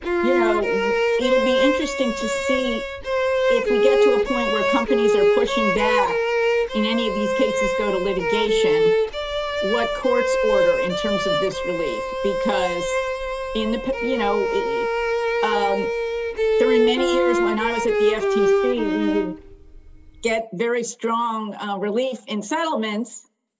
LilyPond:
\new Staff \with { instrumentName = "violin" } { \time 4/4 \tempo 4 = 99 f'4 ais'4 c''4 cis''4~ | cis''4 c''4 gis'4 cis''4 | gis'4 cis''8 b'8 ais'4 c''4~ | c''4. ais'8 a'4 d''4~ |
d''8 c''4. d''4 c''4~ | c''2. ais'4~ | ais'2. a'4 | f'4 ais'8 gis'8 g'4 dis'4 | }